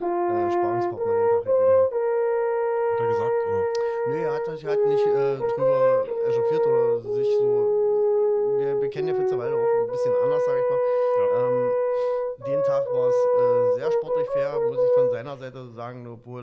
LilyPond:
\new Staff \with { instrumentName = "horn" } { \time 4/4 \tempo 4 = 126 f'2 ais'4 c''4 | ais'1~ | ais'4.~ ais'16 gis'4. ais'8 c''16~ | c''8. ais'2 gis'4~ gis'16~ |
gis'2~ gis'8. fis'4 ais'16~ | ais'8. b'2.~ b'16~ | b'2 cis''4 b'4~ | b'4 ais'8 b'8 cis''8 ais'8 b'4 | }